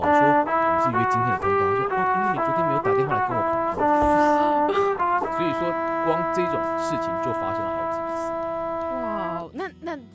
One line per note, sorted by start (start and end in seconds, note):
0.02 0.46 D4
0.46 0.93 E4
0.93 1.40 F#4
1.42 1.89 G4
1.90 2.37 F#4
2.37 2.83 E4
2.83 3.07 G4
3.09 3.30 F#4
3.30 3.77 E4
3.79 4.72 D4
4.72 4.96 G4
4.98 5.22 F4
5.23 9.43 E4